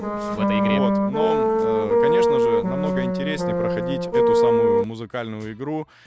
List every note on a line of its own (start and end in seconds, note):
0.00 0.37 G#3
0.37 1.11 G3
1.11 1.86 A3
1.88 2.62 A#3
2.62 3.36 F#3
3.36 4.11 F3
4.11 4.84 A#3